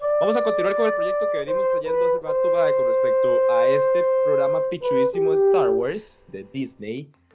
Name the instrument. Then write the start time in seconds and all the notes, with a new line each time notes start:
horn
0.00 D5
1.47 C5
1.84 B4
2.24 C5
4.81 B4
5.13 G4